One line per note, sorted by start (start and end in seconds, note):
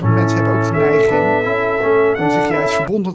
0.00 0.73 A2
0.00 1.07 C#4
0.00 0.75 E4
0.00 0.73 A4
0.73 1.10 A3
0.73 2.88 A4
0.73 2.15 E5
1.09 1.46 B3
1.09 1.43 D4
1.43 1.82 C#4
1.43 1.79 E4
1.81 2.18 A3
1.81 2.17 C#4
2.15 2.51 D4
2.15 2.54 D4
2.15 2.50 F#5
2.50 2.88 C#4
2.50 2.87 E4
2.50 2.86 E5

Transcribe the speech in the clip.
want mensen hebben ook de neiging om zich juist verbonden